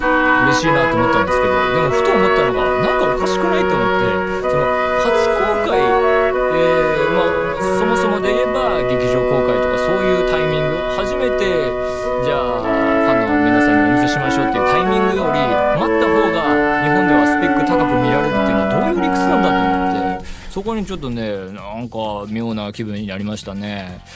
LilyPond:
<<
  \new Staff \with { instrumentName = "flute" } { \time 4/4 \tempo 4 = 95 b'4. cis''8 dis''4 e''4 | dis''4 cis''2 dis''4 | e''4 fis''8 e''8 dis''4 cis''4~ | cis''4 dis''2.~ |
dis''1 | e''4 fis''2. | e''8 d''8 cis''4 fis''2~ | fis''4 e''4 fis''2 | }
  \new Staff \with { instrumentName = "oboe" } { \time 4/4 fis'4 gis'8 ais'8 b'4 cis''4 | b'4 ais'2 b'4~ | b'4 cis''4 b'2 | ais'4 b'2.~ |
b'1 | a'2. d''8 cis''8 | b'4 a'2. | b'2 ais'2 | }
  \new Staff \with { instrumentName = "clarinet" } { \time 4/4 dis'4 e'4 fis'2~ | fis'1 | gis'4 fis'2 gis'4 | fis'1~ |
fis'1 | e'4 d'4. e'8 fis'4 | b4 e'4 d'2~ | d'4 cis'8 b8 cis'2 | }
  \new Staff \with { instrumentName = "bassoon" } { \time 4/4 b4 e4 b4 ais4 | b4 fis2 b4 | ais8 gis8 ais4 b4 e4 | fis4 b,2.~ |
b,2. b4 | cis'4 d'4. cis'8 b8 a8 | gis4 a4 d4 d'8 cis'8 | b8 a8 g4 fis2 | }
>>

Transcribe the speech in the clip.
嬉しいなと思ったんですけどでもふと思ったのがなんかおかしくないと思ってその初公開えー、まあ、そもそもで言えば劇場公開とかそういうタイミング、初めて、じゃあ、ファンの皆さんにお見せしましょうっていうタイミングより、待った方が日本ではスペック高く見られるっていうのはどういう理屈なんだって思って、そこにちょっとね、なんか妙な気分になりましたね。